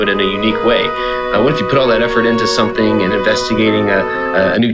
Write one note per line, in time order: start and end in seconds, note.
0.00 0.46 G#3
0.00 0.92 G#4
0.00 1.84 B4
0.00 1.80 D#5
0.48 0.93 A#3
0.92 1.82 B3
0.92 4.55 F#4
1.80 2.73 A#3
1.80 2.71 C#5
1.80 2.73 C#5
2.73 3.63 B3
2.73 3.64 B4
2.73 4.55 D#5
3.63 3.86 C4
3.63 4.56 A4
3.87 4.10 B3
4.11 4.56 C4